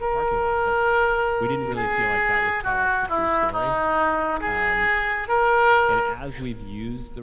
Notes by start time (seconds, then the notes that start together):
0.00 A#4
1.75 G#4
2.64 F#4
3.09 E4
3.52 D#4
4.40 G#4
5.28 A#4